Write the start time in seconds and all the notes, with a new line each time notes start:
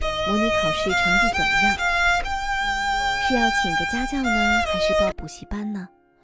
0.01 D#5
0.89 F5
1.33 G5
1.78 F5
2.24 G5
4.23 F5
4.65 D#5